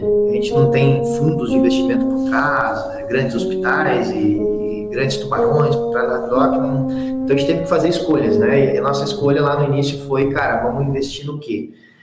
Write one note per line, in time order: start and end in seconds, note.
0.00 0.48 G#3
0.50 1.46 A#3
1.49 2.41 C4
2.41 3.37 C#4
3.37 4.33 F#3
4.37 5.34 G#3
5.34 6.31 A#3
6.33 7.30 C4
7.31 8.23 C#4
8.23 9.20 G#3
9.21 10.17 C#3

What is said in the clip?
a gente não tem fundos de investimento por trás, né? grandes hospitais e, e, grandes tubarões por trás da Doc, não... então a gente teve que fazer escolhas, né? E a nossa escolha lá no início foi, cara, vamos investir no quê?